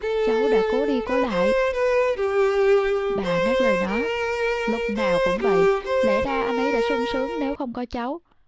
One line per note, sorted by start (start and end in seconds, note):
0.01 1.06 A4
1.06 1.27 B4
1.30 1.73 C5
1.73 2.16 B4
2.16 3.23 G4
3.23 3.87 C5
3.87 4.95 A#4
4.95 5.38 C5
5.40 5.83 G4
5.85 6.26 C5
6.26 7.55 A#4